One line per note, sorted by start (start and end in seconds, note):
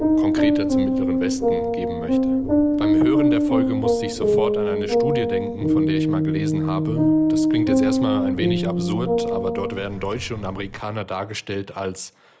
0.00 0.35 D#4
0.37 0.68 D4
0.68 1.38 C4
1.41 2.08 A#3
2.08 2.43 C4
2.48 2.79 D4
2.79 3.14 D#4
3.14 3.49 D4
3.49 3.82 C4
3.82 4.17 A#3
4.20 4.89 G#3
4.89 5.58 A#3
5.60 6.96 D#3
6.96 7.66 D#4
7.66 8.36 C4
8.39 9.06 F3
9.06 9.75 A#3